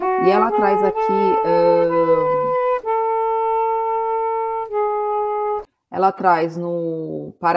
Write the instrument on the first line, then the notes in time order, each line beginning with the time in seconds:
saxophone
0.00 F#4
0.48 G#4
0.92 A4
1.87 B4
2.82 A4
4.67 G#4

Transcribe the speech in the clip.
E ela traz aqui. Uh, ela traz no